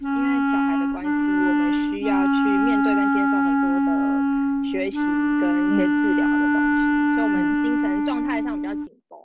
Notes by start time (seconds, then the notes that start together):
0.00 C#4
1.01 D4
1.98 C#4
4.92 D4